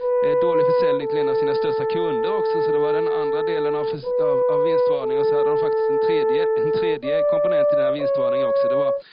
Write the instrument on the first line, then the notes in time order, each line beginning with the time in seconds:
horn
0.00 B4
1.00 A4
4.03 B4
5.00 A4
7.02 D5
7.99 C#5